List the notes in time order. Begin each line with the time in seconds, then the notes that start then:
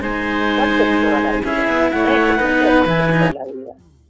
0.00 G#3 D#4 C5 G#5
1.43 C#4 E4 G#4 E5
1.67 B3
1.90 A3 C#5 F#5
2.36 B3 D#4 B4
2.85 E3 E4 G#5
3.11 D#4